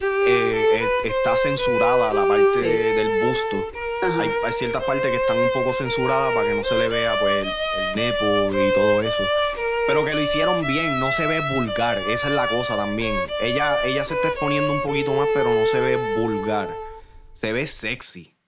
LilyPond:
\new Staff \with { instrumentName = "violin" } { \time 4/4 \tempo 4 = 113 g'4 a'8 b'8 c''4 b'4 | g'4 a'2 ais'4~ | ais'4 c''2 ais'4~ | ais'8 c''8 d''4 dis''4 d''4 |
c''4 d''4 ais'4 d''4 | e''2 d''2~ | d''8 cis''8 d''4. b'8 cis''4 | a'1 | }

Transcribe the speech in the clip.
eh, está censurada, la parte del busto. Hay, ciertas partes que están un poco censuradas para que no se le vea pues el, nepo y todo eso. Pero que lo hicieron bien, no se ve vulgar. Esa es la cosa también. Ella, ella se está exponiendo un poquito más, pero no se ve vulgar. Se ve sexy.